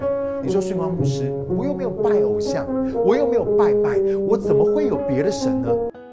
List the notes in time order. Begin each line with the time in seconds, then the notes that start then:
0.00 C#4
0.46 F#3
0.98 C#3
1.49 F#3
1.96 G#3
2.45 C#4
2.67 C4
2.94 A#3
3.44 G#3
3.91 G3
4.43 G#3
4.92 C#4
5.40 C4
5.66 A#3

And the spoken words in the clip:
你说训光牧师，我又没有拜偶像，我又没有拜拜，我怎么会有别的神呢？